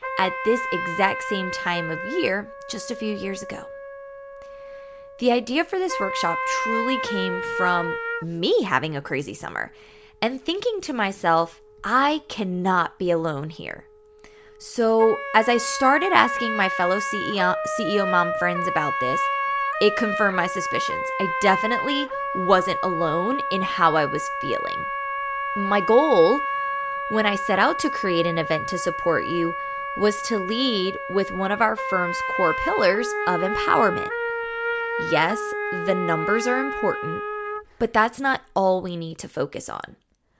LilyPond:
\new Staff \with { instrumentName = "trumpet" } { \time 4/4 \tempo 4 = 51 c''2 cis''2~ | cis''4 c''4 ais'4 gis'4~ | gis'1~ | gis'8. cis''2 dis''4 cis''16~ |
cis''8. dis''8 cis''8 c''4 cis''4~ cis''16~ | cis''1~ | cis''2. c''4 | gis'4 ais'4 gis'2 | }